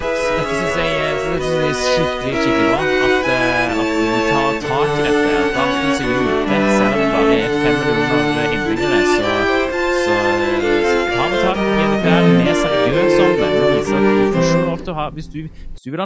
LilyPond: <<
  \new Staff \with { instrumentName = "violin" } { \time 4/4 \tempo 4 = 130 e''2. dis''4~ | dis''4 e''4 fis''4 gis''4 | a''2 fis''2~ | fis''2 e''2 |
fis''2. a''4 | g''4 a''2 f''4~ | f''4 dis''2 d''4 | c''4 d''4 ais'4 c''4 | }
  \new Staff \with { instrumentName = "violin" } { \time 4/4 b'4 cis''2 b'4~ | b'4 ais'4 b'2 | cis''2 a'2 | cis''4 fis'4 b'4 a'4~ |
a'2. d''4~ | d''8 c''2~ c''8 a'4 | d''8 c''8 ais'4 a'4 f'8 g'8 | a'2 g'2 | }
  \new Staff \with { instrumentName = "viola" } { \time 4/4 gis'2 fis'2~ | fis'4 e'4 fis'4 e'4~ | e'2 d'2 | cis'4 d'2 cis'4 |
d'2~ d'8. e'16 f'4 | g'4 f'2.~ | f'4 g'4 c'4 d'8 dis'8 | f'4 fis'4 d'4 c'4 | }
  \new Staff \with { instrumentName = "cello" } { \time 4/4 e'8 dis'8 cis'8 b8 ais4 b4~ | b4 cis'4 dis'4 e'4 | a2 d4 d'8 cis'8 | b8 ais8 b8 a8 g4 a4 |
d2. d'4 | e'4 f'4. e'8 d'8 c'8 | ais8 a8 g4 f4 ais4 | dis4 d4 g4 e4 | }
>>